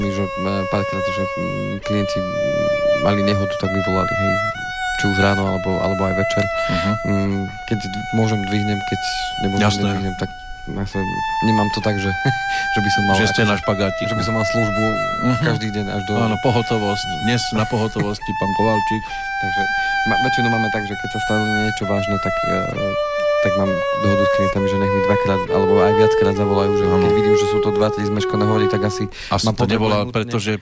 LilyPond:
\new Staff \with { instrumentName = "violin" } { \time 4/4 \tempo 4 = 66 cis''2 d''2 | e''4 fis''4 e''2 | fis''1 | a''4 g''2 e''4~ |
e''4 fis''2. | a''4 g''2 fis''4 | e''4 d''4 cis''4 b'4 | a'4 gis'2 fis'4 | }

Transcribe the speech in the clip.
mi, že párkrát, že klienti mali nehodu, tak mi volali, hej, či už ráno, alebo, alebo aj večer. Uh-huh. Keď môžem, dvihnem, keď nemôžem, Jasné. nedvihnem, tak ja sa, nemám to tak, že, že by som mal... Že ste na špagátiku. Že by som mal službu uh-huh. každý deň až do... Áno, pohotovosť. Dnes na pohotovosti, pán Kovalčík. Takže ma, väčšinou máme tak, že keď sa stane niečo vážne, tak uh, tak mám dohodu s klientami, že nech mi dvakrát alebo aj viackrát zavolajú, že ano. keď vidím, že sú to dva, tri zmeškané hovorí, tak asi... Asi to nevolá, pretože